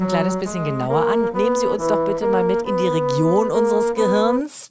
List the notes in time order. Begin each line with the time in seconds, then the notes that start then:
0.00 F#3
0.44 G#3
0.88 A#3
1.33 B3
1.77 E3
2.20 A#3
2.64 B3
3.52 A#3
3.95 B3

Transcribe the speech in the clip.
ein kleines bisschen genauer an. Nehmen Sie uns doch bitte mal mit in die Region unseres Gehirns,